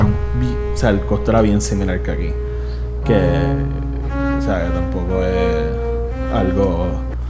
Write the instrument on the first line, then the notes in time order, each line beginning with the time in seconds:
double bass
0.00 G#3
3.03 C#3
4.08 C#4
4.58 C4
5.08 A#3
6.10 C4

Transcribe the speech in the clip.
O sea, el costo era bien similar que aquí. Que... O sea, que tampoco es algo...